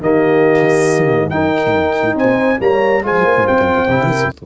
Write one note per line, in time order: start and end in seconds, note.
0.00 1.29 D#3
0.00 1.31 A#3
0.00 1.31 G4
0.00 1.29 D#5
1.29 2.15 D#4
1.29 2.59 D#4
1.29 2.15 A#4
1.29 2.16 G5
2.15 2.58 C4
2.15 2.58 C5
2.15 2.60 G#5
2.59 3.03 G3
2.59 3.02 A#3
2.59 3.04 C#5
2.59 3.04 A#5
3.02 3.23 G#3
3.02 3.88 F4
3.02 4.08 C5
3.02 3.47 G#5
3.23 3.45 A#3
3.47 3.88 C4
3.47 4.32 G5
3.88 4.31 C3
3.88 4.32 E4
4.08 4.30 A#4